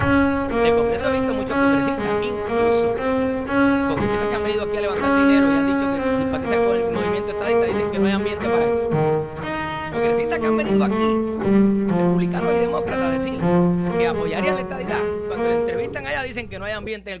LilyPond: \new Staff \with { instrumentName = "double bass" } { \time 4/4 \tempo 4 = 121 cis'4 ais4 c'4 cis'4 | gis4 ais4 c'4 cis'4 | gis2 cis'2 | c'4 ais4 gis4 ais8 gis8 |
g8 gis8 ais4 dis4 dis'4 | ais4 a8 g8 a4 g4 | f4 ais4 c'4 f4 | ais8 gis8 fis4 gis4 ais4 | }